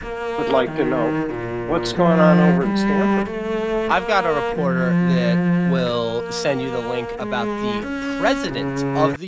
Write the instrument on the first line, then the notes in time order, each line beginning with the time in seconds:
cello
0.01 A#3
0.67 D#3
1.29 A#2
1.96 F3
2.62 G3
3.26 A3
3.92 A#3
4.55 F3
5.88 A#3
7.19 G#3
7.82 C#4
8.49 C#3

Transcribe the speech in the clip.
would like to know what's going on over in Stanford. I've got a reporter that will send you the link about the president of the